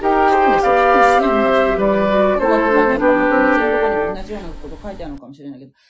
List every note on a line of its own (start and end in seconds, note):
0.00 0.61 D#4
0.00 2.08 G4
0.00 0.30 A#4
0.00 0.62 G5
0.30 0.60 C5
0.62 1.21 B3
0.62 1.21 D5
0.62 1.19 F5
1.19 1.77 C4
1.19 1.77 C5
1.19 1.79 E5
1.77 2.37 G3
1.77 2.36 B4
1.77 2.39 D5
2.09 2.38 F#4
2.39 2.99 A3
2.39 2.69 E4
2.39 2.99 A4
2.39 2.99 C5
2.69 2.84 D4
2.85 2.97 C4
2.97 3.28 B3
2.97 4.15 D4
2.97 4.18 G4
2.97 3.57 B4
3.29 3.58 C4
3.57 4.17 D4
3.57 4.17 A4